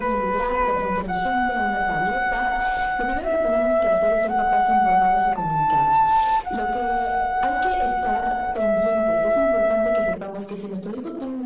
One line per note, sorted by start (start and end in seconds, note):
0.00 1.03 B4
1.07 3.21 F#5
3.22 4.28 E5
4.28 5.35 F#5
5.35 6.42 A5
6.43 8.55 F#5
8.55 10.15 E5